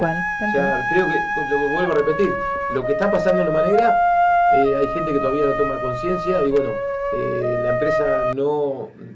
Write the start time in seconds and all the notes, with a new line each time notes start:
0.00 G#5
1.85 C#5
2.80 D#5
3.72 F5
4.64 D#5
6.50 C#5
7.41 D#5